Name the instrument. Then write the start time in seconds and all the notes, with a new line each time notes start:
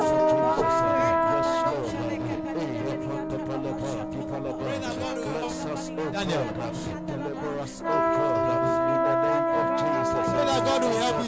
trombone
0.00 D#4
0.59 E4
1.73 D#4
7.79 E4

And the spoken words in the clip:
Jesus, yes, Lord. rapatapalapa, Cleanse us, Daniel. God. uh, Deliver us, oh God. In the name of Jesus. Pray that God will help you